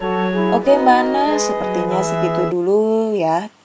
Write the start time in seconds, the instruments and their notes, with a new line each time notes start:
0.00 cello F#3, saxophone F#4, horn A4, clarinet C#5
0.31 saxophone E4, horn G#4
0.62 cello B3, saxophone D#4, horn F#4, clarinet D#5
0.94 cello A#3
1.24 cello G#3, saxophone G#4, horn B4
1.60 cello F#3
1.88 cello E3, clarinet E5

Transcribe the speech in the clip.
Oke Mbak Ana, sepertinya segitu dulu ya.